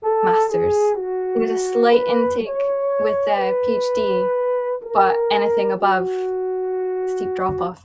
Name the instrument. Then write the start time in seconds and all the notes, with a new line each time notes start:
horn
0.02 A4
0.49 G#4
0.95 F#4
1.90 B4
2.45 C#5
3.36 B4
4.81 A#4
5.78 F#4